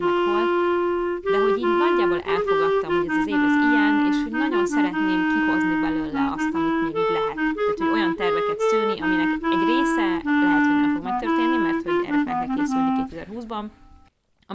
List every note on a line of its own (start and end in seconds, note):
0.00 1.22 F4
1.23 1.59 G4
1.59 2.21 F4
2.26 2.34 G4
2.34 2.44 G#4
2.44 2.85 G4
2.86 3.05 F4
3.05 3.26 D#4
3.28 4.30 D4
4.30 4.49 D#4
4.49 4.68 F4
4.68 4.89 D4
4.90 6.10 D#4
6.10 6.30 C#4
6.34 6.51 D#4
6.51 6.91 E4
6.91 7.32 A4
7.33 7.53 D#4
7.55 7.75 G#4
7.77 8.16 E4
8.16 8.56 G#4
8.56 8.97 A4
8.98 9.39 D#4
9.40 10.22 E4
10.22 11.02 D4
11.02 11.22 B3
11.22 11.83 E4
11.84 12.04 F4
12.07 12.25 D4
12.25 12.45 B3
12.46 12.56 C4
12.56 12.66 D4
12.66 13.07 C4